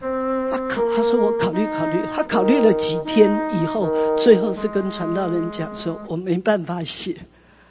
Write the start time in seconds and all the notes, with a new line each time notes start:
0.01 C4
0.75 A#3
1.51 D#4
2.30 D#3
3.04 D#4
3.79 D#3
4.55 G#3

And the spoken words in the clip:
他考他说我考虑考虑，他考虑了几天以后，最后是跟传道人讲说，我没办法写，